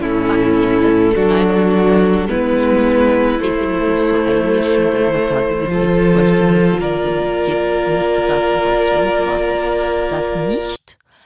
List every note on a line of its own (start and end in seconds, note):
0.00 1.13 A2
0.00 1.14 C#4
0.00 1.13 E4
0.00 2.29 A4
1.14 2.28 F#3
1.14 2.28 D4
1.14 2.28 F#4
2.28 3.39 G#3
2.28 3.40 B3
2.28 5.68 E4
2.28 3.40 B4
3.39 5.64 A3
3.39 5.67 A3
3.39 6.80 C5
5.64 6.77 F3
5.64 10.76 F4
5.72 6.80 A4
6.79 10.76 A#3
6.79 10.76 A#4
6.79 10.76 D5